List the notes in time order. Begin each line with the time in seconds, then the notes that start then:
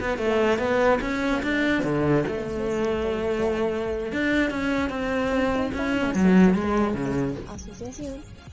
0.00 B3
0.18 A3
0.58 B3
1.01 C#4
1.42 D4
1.83 D3
2.27 A3
4.12 D4
4.50 C#4
4.89 C4
5.73 C#4
6.14 F#3
6.54 G#3
6.94 C#3